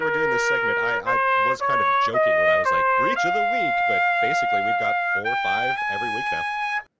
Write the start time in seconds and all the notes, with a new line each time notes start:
0.00 A#4
1.05 C5
1.60 C#5
2.13 D#5
2.65 C5
3.15 F5
5.24 G5
5.76 G#5